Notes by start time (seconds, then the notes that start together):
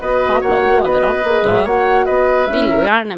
0.00 B3 F#4 B4 D#5
0.40 A#3 C#5 F#5
0.83 B3 B4 D#5
1.24 A#3 G#4
1.42 G#3 E5
1.64 A#3 F#4 C#5 F#5
2.05 B3 B4 D#5
2.46 C#4 E4 E5
2.69 A#4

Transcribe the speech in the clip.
kabler overalt. Og vil jo gjerne,